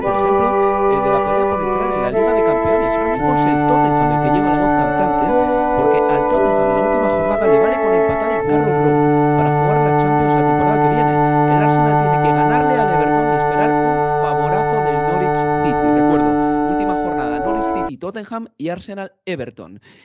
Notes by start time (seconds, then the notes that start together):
0.00 G3 G4 B4 D5
1.58 F#4
2.11 A3 E4 A4 E5
3.16 D3 D4 F#5
4.23 D4
4.75 C#4
5.26 B3 B4
5.79 A3
6.31 G3 E5
7.36 A3 C#4 A4
8.44 D3 D4 F#5
15.79 D4
17.36 C#4 E4